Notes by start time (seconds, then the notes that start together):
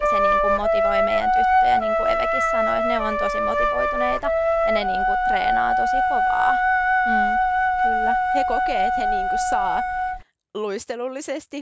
0.00 D5
0.62 E5
1.20 F#5
1.79 E5
2.99 D5
4.22 E5
4.79 F#5